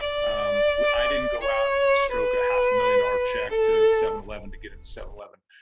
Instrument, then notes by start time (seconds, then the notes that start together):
violin
0.00 D5
1.41 C#5
2.09 B4
3.49 A4